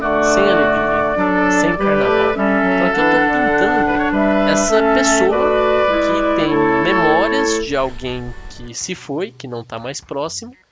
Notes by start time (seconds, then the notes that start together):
0.00 D3 A3 F#4 D5
1.15 F#3 D4 A4
1.77 G3 G4 B4
2.04 A3
2.34 G3 C#4 A4 E5
2.62 F#3
2.93 E3 D4 F#5
3.25 D3
3.86 B4
3.98 C#5
4.11 G3 B4 E5
4.67 A3 C#4 A4
5.29 F#4 B4 D5
5.86 G#3 E4
6.46 A3 A4 C#5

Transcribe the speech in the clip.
sem alegria, sem carnaval. Então aqui eu estou pintando essa pessoa que tem memórias de alguém que se foi, que não está mais próximo,